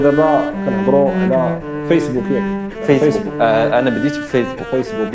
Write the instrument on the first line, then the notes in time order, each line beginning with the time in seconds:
cello
0.00 D4
0.53 G3
1.06 F#3
1.34 E3
1.61 D3
2.15 G3
2.73 A3
3.26 D3
3.76 D4
4.31 C4
4.59 A#3
4.85 A3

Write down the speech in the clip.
دابا كنهضروا على فيسبوك ياك على فيسبوك آه أنا بديت بفيسبوك فيسبوك